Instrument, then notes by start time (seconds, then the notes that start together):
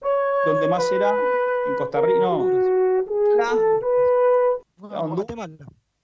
horn
0.01 C#5
0.76 B4
1.94 A#4
2.29 F#4
3.06 G#4
3.48 A4
3.81 B4